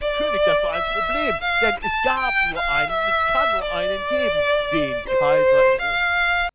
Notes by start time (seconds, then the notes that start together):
0.01 D5
0.73 E5
1.40 F5
1.81 A5
2.17 G5
2.55 F5
2.89 E5
3.61 D5
5.07 C5
5.78 F5